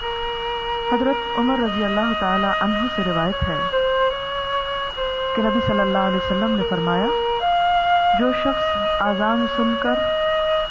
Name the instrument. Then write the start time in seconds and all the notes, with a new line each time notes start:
flute
0.01 A#4
1.64 D#5
3.30 C#5
3.71 C5
4.09 C#5
4.96 C5
6.58 A#4
7.40 F5
8.19 D#5
9.03 C#5
9.84 D#5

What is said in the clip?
حضرت عمر رضی اللہ تعالی عنہ سے روایت ہے کہ نبی صلی اللہ علیہ وسلم نے فرمایا، جو شخص آزان سن کر